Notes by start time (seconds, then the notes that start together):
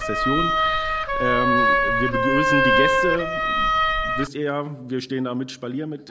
0.00 D#5
1.07 C#5
2.12 C5
3.18 D#5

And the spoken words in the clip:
Session. Ähm, wir begrüßen die Gäste wisst ihr ja, wir stehen da mit Spalier mit.